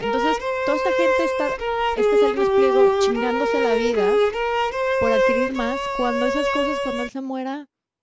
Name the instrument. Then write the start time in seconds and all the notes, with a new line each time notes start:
violin
0.00 A#4
0.39 C5
1.59 A#4
1.97 G#4
2.36 G4
3.14 A#4
3.94 G#4
4.33 A#4
4.71 C5
5.54 C#5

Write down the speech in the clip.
Entonces, toda esta gente está, este Salinas Pliego, chingándose la vida por adquirir más, cuando esas cosas, cuando él se muera,